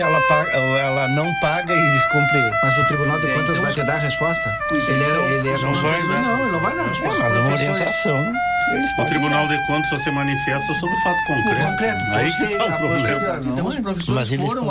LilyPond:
\new Staff \with { instrumentName = "trumpet" } { \time 4/4 \tempo 4 = 144 c''4 e''4 fis''4 g''4 | e''4 f''4 e''4 d''4~ | d''4 e''2 d''4~ | d''4 c''2.~ |
c''4 d''4 e''2 | f''4 g''2. | gis''2 a''4 gis''4 | fis''2 e''2 | }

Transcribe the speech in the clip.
ela paga, ou ela não paga e descumpre? Mas o Tribunal de é, Contas então, vai te dar a resposta? Pois é, ele é, então, ele é não, vai, né? não, ele não vai dar. É, mas uma orientação. o Tribunal dar. de Contas só se manifesta sobre fato concreto. O concreto, Aí que tá o problema. Então os professores foram